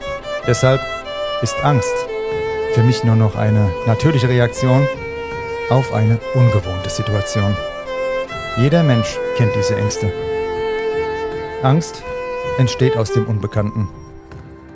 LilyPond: \new Staff \with { instrumentName = "violin" } { \time 4/4 \tempo 4 = 145 cis''8 d''8 e''4. d''4 cis''8 | b'4 a'2. | b'2. c''4 | ais'2. c''4 |
d''2. c''4 | e''4 d''4 b'2 | a'1~ | a'4 b'2 a'8 g'8 | }